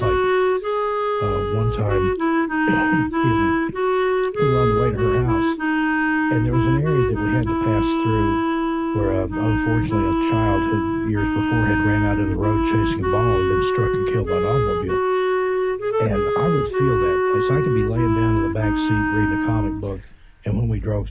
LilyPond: \new Staff \with { instrumentName = "clarinet" } { \time 4/4 \tempo 4 = 97 fis'4 gis'2 fis'8 e'8 | dis'4 e'4 fis'4 gis'4 | fis'8 e'8 dis'4. e'8 fis'8 dis'8 | e'2. dis'4 |
e'2 dis'2 | e'4 fis'2 gis'4 | fis'4. gis'16 a'16 gis'4 fis'4~ | fis'4 e'4 dis'2 | }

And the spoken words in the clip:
like, uh, one time, excuse me, we were on the way to her house and there was an area that we had to pass through where um, unfortunately a child who years before had ran out in the road chasing a ball and been struck and killed by an automobile. And I would feel that place. I could be laying down in the back seat reading a comic book, and when we drove